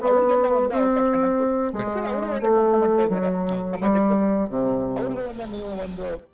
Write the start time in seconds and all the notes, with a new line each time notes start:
0.00 B3
0.71 C4
1.72 G#3
2.40 A3
3.08 F#3
3.81 G3
4.49 C3